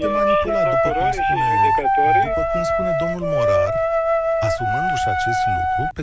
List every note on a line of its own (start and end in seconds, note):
0.00 0.46 D5
0.47 0.90 E5
0.90 1.13 F#5
1.16 1.35 G5
1.35 1.81 A5
1.83 2.25 G5
2.25 3.16 E5
3.21 3.66 D5
3.66 4.57 E5
4.57 5.91 F#5